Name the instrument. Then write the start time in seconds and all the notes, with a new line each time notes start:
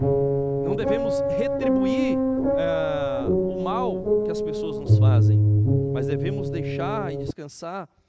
tuba
0.00 C#3
0.83 C#4
1.60 C4
2.43 C#4
3.26 F#3
4.04 G#3
4.87 G#2
5.65 C#3